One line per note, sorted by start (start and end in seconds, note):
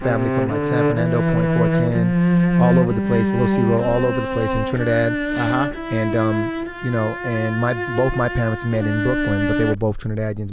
0.00 0.48 C3
0.49 0.95 D3
0.95 1.90 E3
1.94 2.88 F3
2.88 3.79 G3
3.79 4.74 C4
4.77 5.72 D4
5.74 6.66 E4
6.66 8.80 F4
8.80 9.74 D4